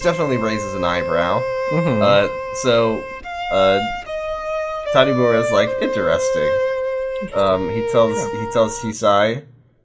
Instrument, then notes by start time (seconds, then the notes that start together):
violin
0.00 C5
3.23 F5
4.05 D#5
4.85 D5
5.66 C5
7.32 A#4